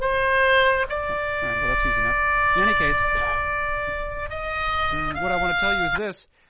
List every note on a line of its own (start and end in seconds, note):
0.00 0.86 C5
0.89 4.29 D5
4.29 5.14 D#5
5.14 5.98 F5